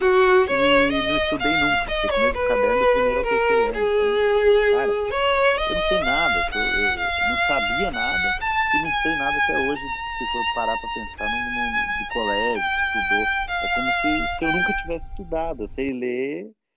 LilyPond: \new Staff \with { instrumentName = "violin" } { \time 4/4 \tempo 4 = 129 fis'4 cis''4 dis''4 f''4 | dis''8 cis''8 b'2 ais'4 | gis'2. cis''4 | dis''4 f''4 fis''4 f''4~ |
f''4 fis''4 a''4 gis''4~ | gis''4 ais''2. | gis''2 ais''4 g''4~ | g''4 f''2 g''4 | }